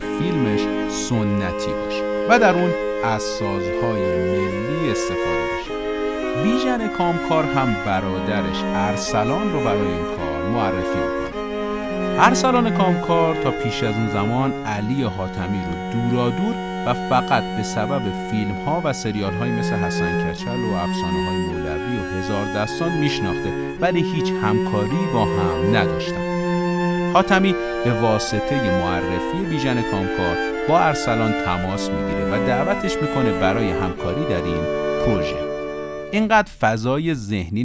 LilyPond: <<
  \new Staff \with { instrumentName = "violin" } { \time 4/4 \tempo 4 = 53 gis'4 c''2. | cis''4 dis''4 f''4 dis''4~ | dis''4 cis''4 dis''4 f''4~ | f''4 fis''2.~ |
fis''4 gis''4 ais''4 gis''4~ | gis''4 ais''2 a''4 | g''2 a''8 g''8 f''4 | e''2 d''2 | }
  \new Staff \with { instrumentName = "violin" } { \time 4/4 dis'4 gis'2 c''4~ | c''8 ais'8 gis'8 fis'8 f'4 ais'4 | gis'4 f'4 gis'2~ | gis'4 ais'2.~ |
ais'4 cis''2.~ | cis''2 c''2 | d''4 c''8 ais'8 a'2 | b'4 a'8 g'8 fis'2 | }
  \new Staff \with { instrumentName = "viola" } { \time 4/4 c'4 dis'2 f'8 fis'8 | f'4 dis'4 cis'2 | c'4 cis'4 c'4 cis'4~ | cis'1~ |
cis'4 gis'4 fis'2 | f'4 fis'4 g'4 f'4~ | f'4 e'2~ e'8 d'8~ | d'8 cis'16 b16 cis'4 a2 | }
  \new Staff \with { instrumentName = "cello" } { \time 4/4 gis,4 gis2 a4 | ais4 c'4 cis'4 g4 | gis4 ais4 gis8 fis8 f8 dis8 | cis4 fis2.~ |
fis4 f4 fis4 cis'4 | cis4 fis4 e4 f4 | ais4 c'4 cis'4 d'4 | g4 a4 d2 | }
>>